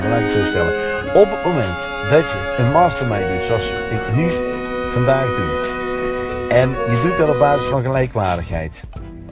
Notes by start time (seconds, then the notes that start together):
0.00 C4 D#4 G#4 F#5
0.50 G#3 G#4 C5
1.02 C#4 C#5 F5
3.12 A#3 F#4 F#5
4.12 B3 B4 D#5
6.72 A#3 C#5
7.24 B3 B4 D#5